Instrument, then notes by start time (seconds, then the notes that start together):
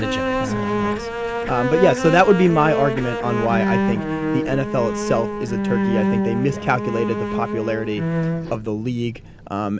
cello
0.00 C4
0.48 G#3
0.96 A#3
1.49 B3
1.97 C4
2.20 A#3
2.47 A3
2.99 A#3
3.24 G#3
3.48 G3
3.95 D#3
4.50 G#3
5.47 G3
6.47 G#3
7.96 E3